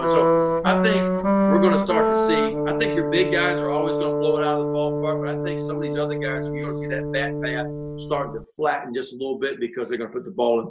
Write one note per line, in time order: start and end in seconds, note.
0.00 0.61 E3
0.63 1.22 F#3
1.22 1.85 G3
1.88 2.49 A3
2.49 8.43 D3